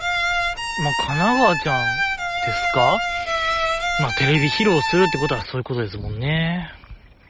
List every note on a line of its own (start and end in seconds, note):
0.00 0.55 F5
0.56 1.08 A#5
1.08 1.63 A5
1.65 2.17 G5
2.17 3.26 F5
3.26 3.80 E5
3.80 4.07 F5
4.08 4.33 G5
4.33 5.42 A5